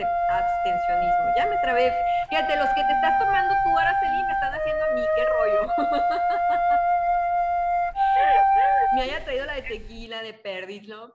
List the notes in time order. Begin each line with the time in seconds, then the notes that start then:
0.00 F5
2.27 G5
4.53 D#5
5.66 F5
7.93 G5